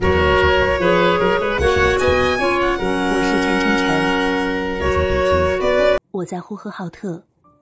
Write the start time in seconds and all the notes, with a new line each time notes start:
0.00 F#3 F#4 A#4 C#5
0.79 F3 G#4 B4
1.19 F#3 A#4
1.40 G#3 B4
1.58 A#3 F#4 C#5 F#5
1.98 B3 D#5 G#5
2.38 C#4 F4 C#5
2.61 F#5
2.78 F#3 C#4 A#4
4.80 F#4 C#5
5.59 B3 B4 D5
5.78 C#4